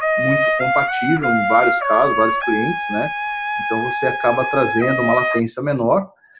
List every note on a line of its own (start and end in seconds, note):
0.00 0.59 D#5
0.59 0.88 F5
0.88 1.18 F#5
1.22 1.81 F5
1.81 2.41 C#5
2.41 4.81 G#5
4.81 5.39 D#5